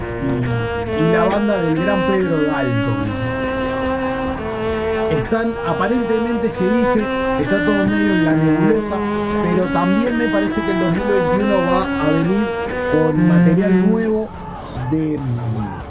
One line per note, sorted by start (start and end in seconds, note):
0.00 0.43 A#2
0.46 0.87 A#3
0.87 1.30 A3
1.33 1.76 A#3
1.76 2.20 C4
2.21 3.07 C#4
3.07 4.38 C4
4.38 5.25 A3
5.26 6.55 A#3
6.55 6.98 B3
6.99 7.43 C4
7.45 7.88 D4
7.88 8.31 D#4
8.31 8.75 D#3
8.75 9.62 G#3
9.63 10.06 C#4
10.09 10.50 D#4
10.50 10.94 E4
10.97 11.40 B3
11.40 11.83 C4
11.83 12.25 C#4
12.25 12.69 A#3
12.70 13.14 B3
13.16 13.57 F3
13.57 14.01 F#3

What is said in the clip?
y, y la banda del gran Pedro Dalton. Están, aparentemente se dice, está todo medio en la nebulosa, pero también me parece que el 2021 va a venir con material nuevo de,